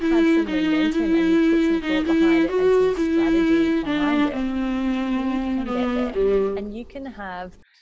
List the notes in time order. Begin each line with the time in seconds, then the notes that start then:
0.00 E4
0.47 D#4
0.92 E4
1.82 D#4
2.05 E4
2.48 F#4
2.97 E4
3.85 D4
4.32 C4
5.66 B3
6.14 G3